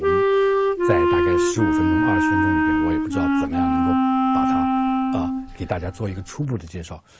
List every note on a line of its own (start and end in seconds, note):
0.00 0.76 G4
0.76 1.54 F4
1.54 3.08 D#4
3.08 3.47 C#4
3.50 5.45 C4